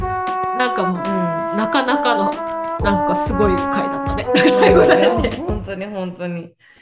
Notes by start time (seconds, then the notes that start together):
0.00 F#4
0.94 E4
1.88 D4
2.34 E4
2.83 D4
3.29 C#4
4.25 B3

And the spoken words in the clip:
なんかうん、なかなかのなんかすごい回だったね。最後だよね。本当に本当に。